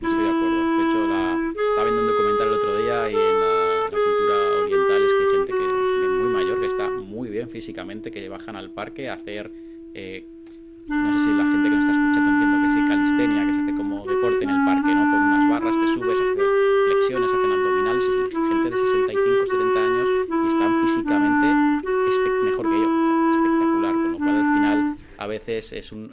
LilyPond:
\new Staff \with { instrumentName = "clarinet" } { \time 4/4 \tempo 4 = 77 e'2 gis'2 | a'4 gis'4 g'4 fis'4~ | fis'4 e'2.~ | e'2 d'2~ |
d'2 fis'8 cis'8 d'4 | e'8 fis'8 g'4 fis'4. e'8 | fis'8 g'8 fis'4 e'4 d'4 | fis'4 e'2 d'4 | }